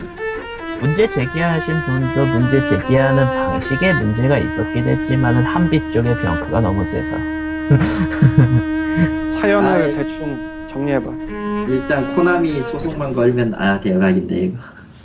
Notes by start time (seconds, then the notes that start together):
0.00 F4
0.18 A4
0.42 A#4
0.59 E4
0.80 A4
1.02 G4
1.22 F4
2.01 E4
2.41 D4
2.82 C4
3.64 F4
4.02 D#4
6.04 D4
6.44 D#4
11.28 G#3
11.68 C#4
12.50 A#3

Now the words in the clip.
문제 제기하신 분도 문제 제기하는 방식에 문제가 있었긴 했지만은 한빛 쪽의 병크가 너무 세서. 사연을 아이. 대충 정리해봐. 일단 코나미 소송만 걸면 아 대박인데 이거